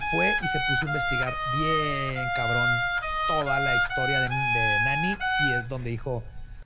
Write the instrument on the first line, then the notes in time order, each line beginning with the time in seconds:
oboe
0.00 G#5
0.41 F#5
0.86 F5
1.26 D#5
2.15 F5
3.01 D#5
3.45 F5
3.88 F#5
4.29 G#5
5.20 F#5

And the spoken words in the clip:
fue y se puso a investigar bien cabrón toda la historia de, de Nani y es donde dijo,